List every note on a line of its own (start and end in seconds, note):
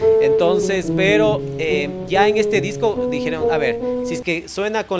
0.00 0.42 A3
0.42 0.60 G#3
0.60 0.81 F#3
0.84 1.05 E3
1.05 1.24 D#3
1.24 1.66 C#3
1.69 2.11 F#3
2.13 2.54 G#3
2.54 2.94 C#3
2.94 3.36 B3
3.40 3.80 A#3
3.80 4.22 B3